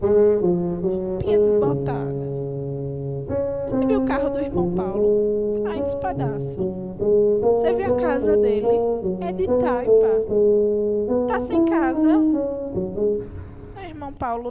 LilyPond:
\new Staff \with { instrumentName = "tuba" } { \time 4/4 \tempo 4 = 146 gis4 f4 fis4 gis4 | cis1 | cis'4 c'4 cis'4 f8 fis8 | gis2 cis'4 cis4 |
fis4 gis4 ais4 b4 | gis4 ais4 fis4 b4 | a4 gis2 b4 | e'4 dis'4 cis'4 fis8 gis8 | }